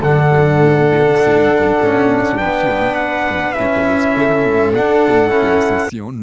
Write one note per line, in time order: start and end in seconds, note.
0.00 1.18 D3
0.00 3.55 D4
0.00 2.35 A4
0.00 2.37 F#5
1.20 1.79 D4
1.80 2.38 C#4
2.37 3.55 B3
2.37 4.14 B4
2.37 2.94 G5
2.94 3.52 F#5
3.52 4.73 C#4
3.52 4.73 E4
3.52 4.70 E5
4.14 5.89 A4
4.73 5.29 D4
4.73 5.28 D4
4.73 5.89 F#5
5.28 5.87 C#4
5.28 5.88 E4